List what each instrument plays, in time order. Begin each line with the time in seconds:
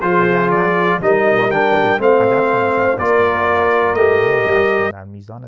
0.00 tuba F3, trombone F4, horn G#4, trumpet C5
0.50 trumpet D5
1.01 tuba G3, trombone D#4, horn A#4, trumpet D#5
1.50 trombone D4, trumpet G5
1.98 tuba A3, trombone C4, horn C5, trumpet F5
2.97 tuba A#3, trombone F4, horn A#4, trumpet D5
3.94 tuba A3, trombone G4, trumpet D#5
4.45 tuba G3